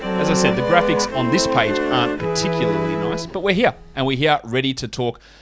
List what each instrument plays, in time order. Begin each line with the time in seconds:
0.00 cello F#3 C4, saxophone A4, violin D5
0.55 cello G#3 B3, saxophone B4
1.08 cello A3 C4, saxophone E4, violin C5
1.64 cello D4, saxophone F#4
2.16 cello E3 E4, saxophone G#4, violin B4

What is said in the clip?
As I said, the graphics on this page aren't particularly nice, but we're here and we're here ready to talk